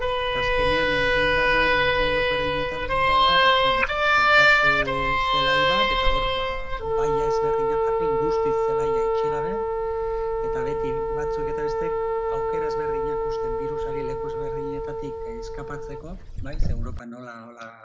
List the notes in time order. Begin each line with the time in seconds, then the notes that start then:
0.00 B4
2.88 C5
3.88 D5
4.86 C5
6.80 A4